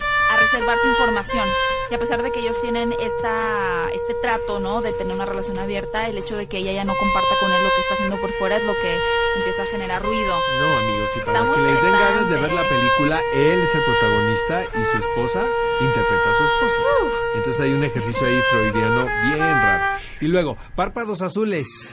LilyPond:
\new Staff \with { instrumentName = "oboe" } { \time 4/4 \tempo 4 = 96 d''4 ais'4 c''4 ais'4~ | ais'1~ | ais'2. c''4~ | c''4 ais'2. |
c''2 ais'2 | c''4 ais'2~ ais'8 a'8 | ais'1~ | ais'4 c''4 ais'8 gis'8 g'4 | }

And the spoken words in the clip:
a reservarse información. Y a pesar de que ellos tienen esta, este trato, ¿no? De tener una relación abierta, el hecho de que ella ya no comparta con él lo que está haciendo por fuera es lo que empieza a generar ruido. No, amigos, y para que les den ganas de ver la película, él es el protagonista y su esposa interpreta a su esposa. Entonces hay un ejercicio ahí freudiano bien raro. Y luego, Párpados Azules,